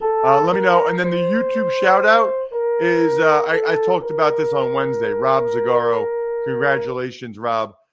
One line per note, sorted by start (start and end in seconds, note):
0.00 0.50 A4
0.50 1.00 A#4
1.02 2.51 C5
2.51 3.50 A#4
3.50 4.00 A4
4.01 7.00 A#4